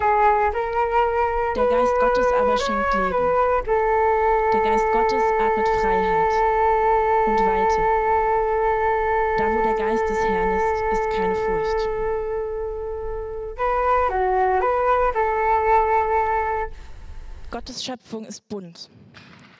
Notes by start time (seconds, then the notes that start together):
0.00 G#4
0.53 A#4
1.56 B4
2.59 C#5
3.11 B4
3.66 A4
13.57 B4
14.09 F#4
14.61 B4
15.14 A4